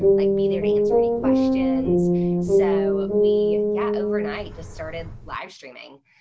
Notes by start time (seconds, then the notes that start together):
0.00 G3
0.60 G#3
0.90 A#3
1.23 C4
1.85 F3
2.47 G3
3.08 G#3